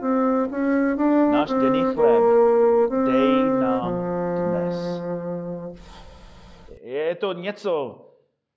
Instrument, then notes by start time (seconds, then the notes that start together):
bassoon
0.00 C4
0.50 C#4
0.97 D4
1.47 C4
1.96 A#3
2.88 C4
3.81 F3